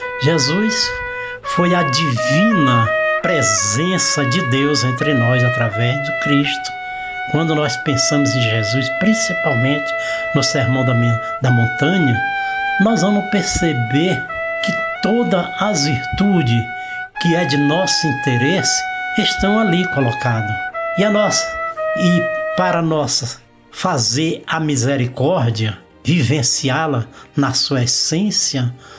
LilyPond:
\new Staff \with { instrumentName = "trumpet" } { \time 4/4 \tempo 4 = 84 b'2 cis''4 dis''8 cis''8 | dis''8 e''8 cis''2 dis''4 | e''4 fis''2 e''4~ | e''1 |
fis''4 g''4 fis''2 | e''4 fis''2. | gis''2 fis''2 | gis''8 fis''8 e''4. dis''4. | }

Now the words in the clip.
Jesus foi a divina presença de Deus entre nós através do Cristo. Quando nós pensamos em Jesus, principalmente no Sermão da, da Montanha, nós vamos perceber que todas as virtudes que é de nosso interesse estão ali colocadas. E a nossa e para nós fazer a misericórdia, vivenciá-la na sua essência,